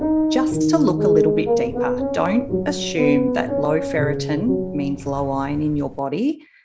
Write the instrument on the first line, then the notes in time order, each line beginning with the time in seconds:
tuba
0.00 D#4
0.51 D#3
0.97 G#3
1.46 A#3
1.75 B3
1.98 C#4
2.50 F#3
2.97 B3
3.47 C#4
3.97 C#3
4.47 F#3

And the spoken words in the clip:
just to look a little bit deeper. Don't mm-hmm. assume that low ferritin means low iron in your body.